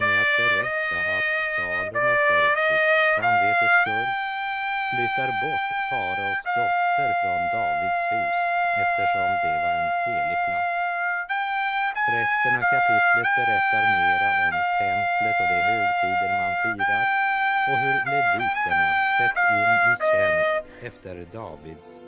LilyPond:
\new Staff \with { instrumentName = "trumpet" } { \time 4/4 \tempo 4 = 93 d''4 dis''2 d''4 | dis''4 f''4 g''2~ | g''2 f''2~ | f''1~ |
f''4. g''4 gis''4 f''8~ | f''8 g''2 f''4.~ | f''2 g''2 | f''8 g''16 gis''16 g''4 f''4 dis''4 | }